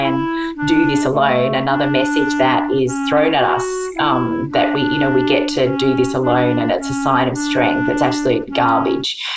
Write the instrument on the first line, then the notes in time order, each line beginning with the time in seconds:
clarinet
0.00 E4
0.54 D4
1.10 A3
1.67 D4
2.84 C#4
3.36 F#4
3.92 E4
4.48 D4
5.61 C#4
6.19 D4
6.76 C#4
7.31 D4
8.48 C#4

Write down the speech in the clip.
and do this alone. Another message that is thrown at us um, that we you know we get to do this alone and it's a sign of strength. It's absolute garbage garbage.